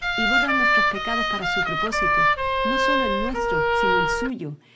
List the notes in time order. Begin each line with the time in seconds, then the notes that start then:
0.01 F5
0.47 D5
0.94 D#5
1.41 F5
1.65 D#5
1.91 D5
2.36 C5
3.33 A#4